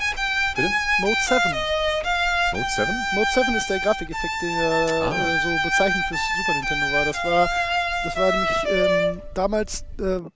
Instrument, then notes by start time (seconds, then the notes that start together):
violin
0.00 G#5
0.16 G5
0.55 G#5
1.05 G5
1.27 F5
1.52 D#5
2.03 F5
2.54 G5
4.12 A5
5.10 G5
6.12 A5
6.62 G5
7.13 F5
8.14 E5
8.65 D5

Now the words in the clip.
Bitte? Mode 7. Mode 7? Mode 7 ist der Grafikeffekt, der Ah. äh, so bezeichnend fürs Super Nintendo war. Das war, das war nämlich ähm, damals äh,